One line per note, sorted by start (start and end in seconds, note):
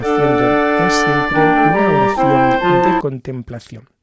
0.00 1.33 D4
0.00 1.29 A4
0.00 2.17 D5
0.00 1.29 F#5
1.29 1.54 A#3
1.29 1.72 D4
1.29 1.74 G5
1.54 1.71 A3
1.71 2.14 G3
1.71 2.15 G4
1.71 2.16 A#5
2.15 2.59 C4
2.15 2.59 E4
2.15 3.01 C5
2.15 2.59 G5
2.59 3.01 F3
2.59 2.81 F4
2.59 3.01 A5
2.81 3.01 E4